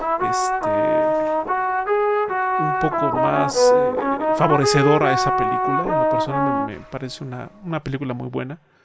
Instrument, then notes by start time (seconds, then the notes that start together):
trombone
0.00 E4
0.19 F#4
0.62 D#4
1.48 F#4
1.86 G#4
2.28 F#4
2.92 E4
3.15 D#4
3.32 C#4
3.53 B3
4.00 C#4
4.19 D#4
4.39 E4
4.49 F#4
4.61 G#4
5.01 F#4
5.87 D#4
6.28 C#4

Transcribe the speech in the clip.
este, un poco más eh, favorecedor a esa película. En lo personal me, parece una, película muy buena.